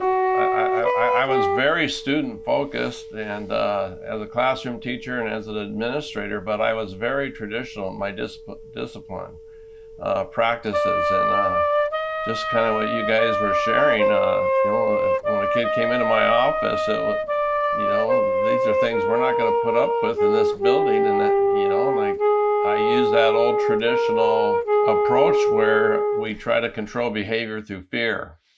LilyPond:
\new Staff \with { instrumentName = "saxophone" } { \time 4/4 \tempo 4 = 73 fis'4 b'8 g'8 a'2~ | a'1~ | a'1~ | a'4 d''4. dis''4. |
d''4 c''4. d''8 dis''4~ | dis''4 d''4 c''4 ais'4~ | ais'8 gis'8 g'2 gis'4~ | gis'4 ais'4 gis'2 | }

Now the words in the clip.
I, I, I was very student focused and uh, as a classroom teacher and as an administrator, but I was very traditional in my dis- discipline uh, practices and uh, just kind of what you guys were sharing. Uh, you know, when a kid came into my office, it you know, these are things we're not going to put up with in this building, and that, you know, and I I use that old traditional approach where we try to control behavior through fear